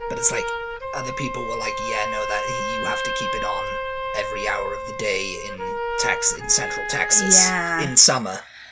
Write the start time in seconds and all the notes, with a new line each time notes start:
0.00 A#4
0.80 C5
5.58 A#4
6.39 G#4